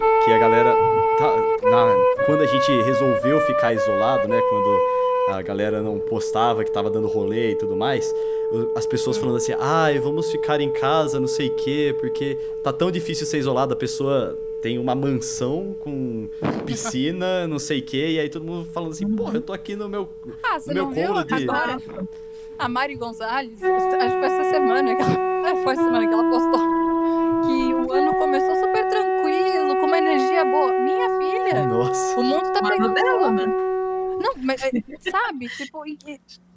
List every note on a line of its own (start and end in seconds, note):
0.00 1.60 A4
1.62 2.15 B4
2.15 3.20 C#5
3.20 3.73 D5
3.73 4.27 C#5
4.27 5.34 B4
5.36 23.58 A4
23.58 25.72 F#4
25.72 27.86 E4
27.87 34.30 F#4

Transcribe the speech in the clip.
Que a galera. Tá, na, quando a gente resolveu ficar isolado, né? Quando a galera não postava que tava dando rolê e tudo mais, as pessoas falando assim, ai, vamos ficar em casa, não sei o quê, porque tá tão difícil ser isolado, a pessoa tem uma mansão com piscina, não sei o quê, e aí todo mundo falando assim, porra, eu tô aqui no meu. Ah, você No meu não viu colo de- agora? A Mari Gonzalez, acho que foi essa semana que ela, é, foi essa semana que ela postou que o ano começou super tranquilo, com uma energia boa. Minha filha, Nossa. o mundo tá O pegando dela, fogo. né? Não, mas é, sabe, tipo, e- e